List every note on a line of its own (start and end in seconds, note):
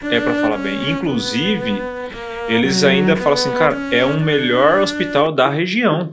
0.01 0.53 D4
0.53 1.05 C#4
1.05 2.10 B3
2.13 2.63 A#3
2.63 3.16 F#3
3.19 3.71 B3
3.71 4.19 C#4
4.19 5.24 D4